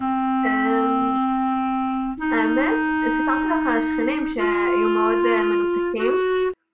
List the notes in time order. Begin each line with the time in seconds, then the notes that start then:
0.00 C4
2.17 D#4
4.37 F4
5.96 F#4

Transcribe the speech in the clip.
אמ, האמת, סיפרתי לך על השכנים שהיו מאוד אה, מנותקים.